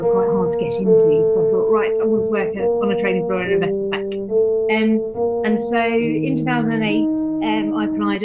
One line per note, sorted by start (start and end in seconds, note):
0.00 0.84 A#3
0.84 2.55 A3
2.58 3.44 A#3
3.45 4.28 G3
4.28 5.14 A3
5.14 6.00 A#3
6.00 6.85 D#3
6.85 8.14 D#4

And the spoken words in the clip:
were quite hard to get into. So I thought, right, I want to work on a trading floor in an investment bank. Um, and so in 2008, um, I applied